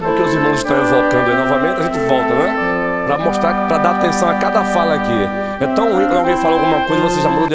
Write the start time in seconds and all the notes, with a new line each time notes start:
0.00 A3 E4 A4 C5
0.63 B3 D4 G4 D5
1.28 C4 E5
1.92 A3 A4
2.56 F3 D5
3.20 G3 B3 G4
5.58 C4 E5
5.90 D4 F5
6.23 E4 C5 G5
6.87 F3 F4 A5
7.21 E4